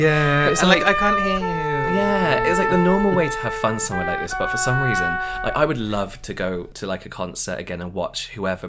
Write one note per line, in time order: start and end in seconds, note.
0.00 0.71 D#5
0.71 1.40 D5
1.40 3.90 A4
3.90 4.26 G4
4.29 5.72 F#4